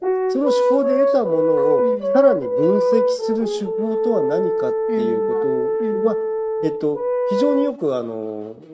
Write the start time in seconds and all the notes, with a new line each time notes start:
0.02 F#4
0.42 B4
0.81 C#5
1.22 B4
2.00 C#5
2.41 B4
3.19 A4
3.41 G#4
3.64 A4
6.93 B4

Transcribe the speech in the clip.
その手法で得たものをさらに分析する手法とは何かっていうことは、えっと、非常によくあの、